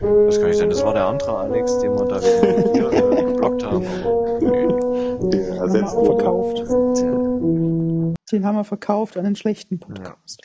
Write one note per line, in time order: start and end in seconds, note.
0.01 0.74 G#3
0.74 1.48 C#4
1.48 2.21 B3
2.21 2.95 A#3
2.95 3.69 B3
3.71 4.04 F#3
4.04 4.41 A#3
4.44 5.19 B3
5.21 5.92 F#3
5.92 6.66 A#3
6.69 7.40 B3
7.40 8.14 E3